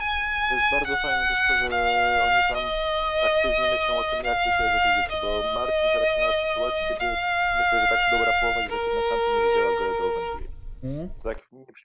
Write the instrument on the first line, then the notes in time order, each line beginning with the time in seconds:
violin
0.00 G#5
0.84 F#5
1.71 F5
2.54 D#5
4.24 F5
5.09 D#5
6.99 F5
8.69 A#4